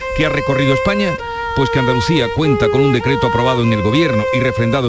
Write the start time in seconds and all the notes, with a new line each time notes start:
0.00 C5
1.18 A#4
2.42 G#4
2.99 A#4
3.62 C5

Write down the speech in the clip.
que ha recorrido España? Pues que Andalucía cuenta con un decreto aprobado en el Gobierno y refrendado